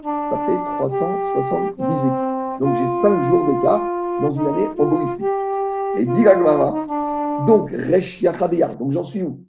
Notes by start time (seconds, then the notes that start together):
0.00 D4
0.86 G4
1.75 C4
2.59 F4
4.32 D#4
4.73 F4
5.17 G4
6.02 F4
6.67 D#4
6.85 D4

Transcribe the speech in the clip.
ça fait 378. Donc j'ai 5 jours d'écart dans une année en Et dit Gagmara, donc Resh donc j'en suis où?